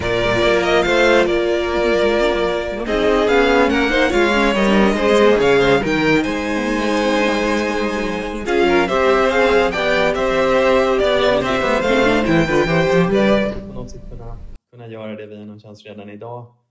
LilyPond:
<<
  \new Staff \with { instrumentName = "violin" } { \time 4/4 \tempo 4 = 142 d''4. dis''8 f''4 d''4~ | d''2~ d''8. dis''4 f''16~ | f''8. fis''4 f''4 dis''4~ dis''16~ | dis''8. f''4 g''4 gis''4~ gis''16~ |
gis''1 | f''4 e''4 f''4 g''4 | e''2 d''4 e''4 | f''4 g''2 d''4 | }
  \new Staff \with { instrumentName = "violin" } { \time 4/4 ais'2 c''4 ais'4~ | ais'2~ ais'8. gis'4~ gis'16~ | gis'8. ais'8 c''8 cis''2 c''16~ | c''8. cis''8 c''8 ais'4 c''4~ c''16~ |
c''1 | gis'8 ais'8 c''2 d''4 | c''2 d''4 c''4~ | c''4. b'8 c''4 b'4 | }
  \new Staff \with { instrumentName = "viola" } { \time 4/4 f'1~ | f'2~ f'8. dis'4 cis'16~ | cis'4~ cis'16 dis'8 f'8 cis'8 ais'4 gis'16~ | gis'4.~ gis'16 dis'2~ dis'16~ |
dis'1 | f'4 g'4 gis'4 g'4~ | g'1 | c'8 d'8 e'8 f'8 g'2 | }
  \new Staff \with { instrumentName = "cello" } { \time 4/4 ais,4 ais4 a4 ais4~ | ais2~ ais8. c'4 b16~ | b8. ais4 gis4 g4 gis16~ | gis8. cis4 dis4 gis4~ gis16~ |
gis1 | cis'4 c'2 b4 | c'2 b4 c'8 b8 | a4 e8 d8 e8 f8 g4 | }
>>